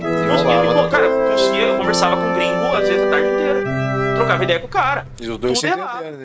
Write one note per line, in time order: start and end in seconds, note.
0.00 0.91 E3
0.00 0.91 B3
0.00 0.92 G#4
0.00 0.44 E5
0.44 0.89 D5
0.89 1.35 A3
0.89 1.82 E4
0.89 1.80 C5
0.96 2.73 C4
1.35 1.81 G3
1.81 2.72 F3
1.81 2.72 A4
1.81 3.64 D5
2.72 3.64 G3
2.72 3.64 B3
2.72 4.54 G4
3.64 4.55 C3
3.64 4.58 G3
3.64 4.55 E5